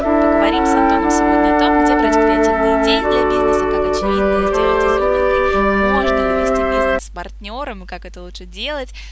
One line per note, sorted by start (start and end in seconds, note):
0.00 0.53 D4
0.00 1.52 E4
0.00 4.01 A4
0.00 0.50 E5
0.50 1.01 C#4
0.50 0.75 F#5
0.75 1.00 G5
1.01 2.01 D4
1.01 2.02 F#5
1.52 2.52 D4
2.01 3.01 A3
2.01 3.02 E5
2.52 3.01 C#4
3.01 4.00 D3
3.01 4.01 F#4
3.01 6.01 D5
4.00 4.50 G3
4.00 6.99 G4
4.00 4.51 B4
4.51 4.98 A3
4.51 5.00 C5
4.98 5.48 B3
4.98 6.50 D5
5.53 6.01 G3
6.01 6.99 C4
6.01 6.99 E5
6.52 6.99 C5